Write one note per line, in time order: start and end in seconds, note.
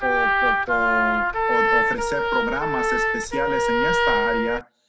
0.00 0.66 G4
0.67 1.33 F4
1.33 1.96 A4
1.96 2.60 A#4
2.60 3.26 A4
3.31 4.61 A#4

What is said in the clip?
o, ofrecer programas especiales en esta área